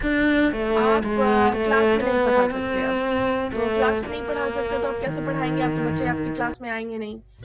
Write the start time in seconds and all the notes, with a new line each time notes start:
0.02 D4
0.52 A3
1.03 G#3
1.52 A3
2.00 B3
2.50 C4
3.52 A3
4.05 A#3
5.06 D#3